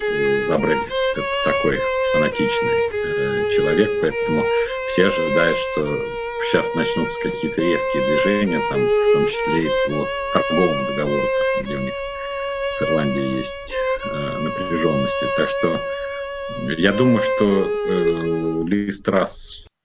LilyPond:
\new Staff \with { instrumentName = "violin" } { \time 4/4 \tempo 4 = 103 gis'4 ais'8 c''8 cis''4 c''4 | ais'4 gis'2 ais'4 | c''2 ais'2~ | ais'4 c''4. ais'8 gis'4 |
ais'8 c''8 cis''2 c''4 | cis''2.~ cis''8 c''8 | cis''1~ | cis''4 c''4 gis'2 | }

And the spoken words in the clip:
э, за Брекзит. Это такой фанатичный э, человек, поэтому все ожидают, что сейчас начнутся какие-то резкие движения, там, в том числе и по торговому договору, там, где у них с Ирландией есть э, напряженности. Так что я думаю, что э, Ли Страс